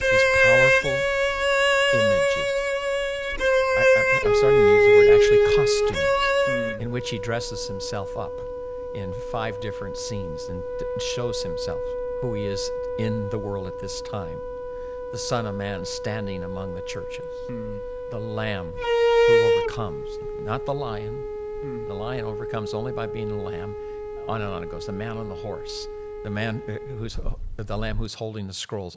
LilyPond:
\new Staff \with { instrumentName = "violin" } { \time 4/4 \tempo 4 = 71 c''4 cis''2. | c''4 gis'2 cis''4 | b'1~ | b'1~ |
b'1~ | b'2~ b'16 ais'4 gis'8.~ | gis'1~ | gis'1 | }